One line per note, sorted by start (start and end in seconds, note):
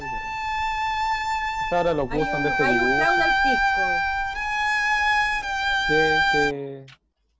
0.00 2.18 A5
2.18 4.35 G5
4.35 5.42 G#5
5.42 6.51 G5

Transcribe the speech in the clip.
a Gutiérrez. O sea, ahora lo acusan de este hay un fraude al fisco. ¿Qué, qué